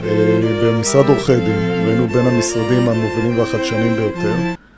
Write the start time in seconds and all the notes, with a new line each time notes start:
0.00 F3 F4 A4 C5
0.41 A#3 A#4 D5
0.83 G3 G4 E5
1.25 F3 C4 A4 F5
2.07 A3 F4 C5 A5
2.48 A#3 D5 A#5
2.67 G3
2.90 A3 C5 A5
3.11 A#3
3.28 C4 E4 G5
4.13 F3 F4 A5
4.36 E4